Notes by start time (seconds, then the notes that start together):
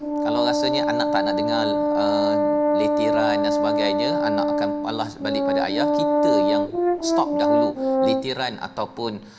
0.00 D4
5.18 C#4
5.66 D4
6.72 F4
6.99 E4
7.24 D4
7.74 C4